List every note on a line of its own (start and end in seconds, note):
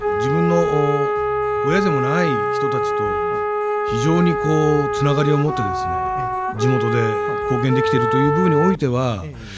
0.00 5.45 G#4
5.46 6.56 F#4
6.58 7.67 G#4
7.68 8.75 A4